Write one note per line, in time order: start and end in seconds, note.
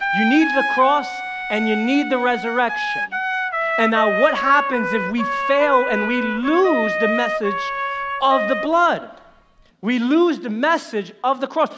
0.00 0.39 G5
0.39 0.80 G#5
0.80 2.66 F#5
2.67 3.08 G#5
3.11 3.52 F#5
3.52 3.93 E5
3.94 4.34 D#5
4.34 4.71 C#5
4.71 5.13 B4
5.17 5.59 C#5
5.59 6.42 B4
6.42 6.63 C#5
6.63 7.42 D#5
7.42 8.25 C#5
8.29 8.71 D#5